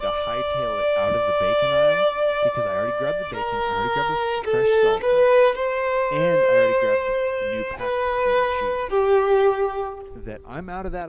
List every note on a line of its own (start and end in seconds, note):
0.00 3.33 D5
3.33 4.44 A#4
4.44 5.00 A4
5.02 5.55 B4
5.55 7.77 C5
7.79 8.89 B4
8.89 10.00 G4